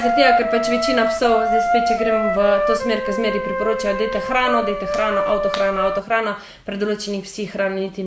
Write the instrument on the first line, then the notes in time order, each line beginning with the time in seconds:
flute
0.00 F5
0.39 E5
1.20 F5
1.97 E5
2.38 D5
2.79 C5
4.43 D5